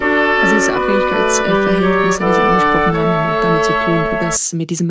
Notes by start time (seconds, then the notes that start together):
0.00 D4 F#4 A4 D5
0.36 C#4
0.73 B3 B4
1.11 A3
1.44 G3 G4
1.81 F#3 C#5
2.18 E3 A4 D5 F#5
2.55 D3
2.91 A3 C#5 E5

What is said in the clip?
Also diese Abhängigkeitsverhältnisse, die Sie angesprochen haben, haben auch damit zu tun, dass mit diesem